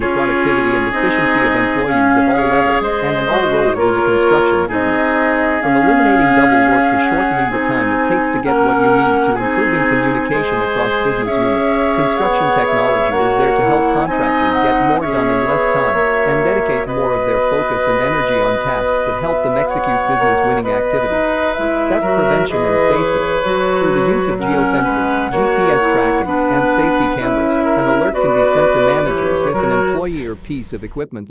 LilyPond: <<
  \new Staff \with { instrumentName = "flute" } { \time 4/4 \tempo 4 = 64 cis''4 dis''4 f''4 dis''4 | cis''4 dis''4 f''4. fis''8 | gis''4 fis''4 gis''2 | e''4 fis''8 e''8 fis''4 gis''8 fis''8 |
e''2 dis''2~ | dis''8 e''8 fis''4 dis''4 e''4 | dis''8 cis''4. fis''2~ | fis''4 e''4 d''4 cis''4 | }
  \new Staff \with { instrumentName = "oboe" } { \time 4/4 gis'2~ gis'8 cis''8 c''4 | ais'4 gis'2.~ | gis'4 ais'4 gis'4 c''4 | cis''2. dis''4 |
cis''2 b'2~ | b'4 cis''4 b'4. ais'8 | b'2 ais'8 b'8 cis''4 | b'4. ais'8 b'4. ais'8 | }
  \new Staff \with { instrumentName = "clarinet" } { \time 4/4 f'4 dis'4 cis'8 gis'4 fis'8 | f'4 dis'4 cis'2 | dis'4 cis'4 dis'4 gis'4~ | gis'2 fis'8 e'8 dis'4 |
gis'4 fis'2.~ | fis'2. e'8 fis'8 | gis'4 fis'4 cis'4 fis'8 e'8 | d'4 e'4 fis'4 g'8 fis'8 | }
  \new Staff \with { instrumentName = "bassoon" } { \time 4/4 cis'4 c'4 cis'4 gis4 | ais4 c'4 cis'2 | c'4 ais4 c'4 gis4 | cis'4 b4 ais4 c'4 |
cis'8 b8 ais4 b2~ | b4. ais8 b8 dis'8 gis8 fis8 | e4 fis4. gis8 ais4 | b4 cis'4 b4 e8 fis8 | }
>>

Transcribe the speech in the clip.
the productivity and efficiency of employees of all levels and in all roles in a construction business. From eliminating double work to shortening the time it takes to get what you need to improving communication across business units, construction technology is there to help contractors get more done in less time and dedicate more of their focus and energy on tasks that help them execute business winning activities. Theft prevention and safety. Through the use of geofences, GPS tracking, and safety cameras, an alert can be sent to managers if an employee or piece of equipment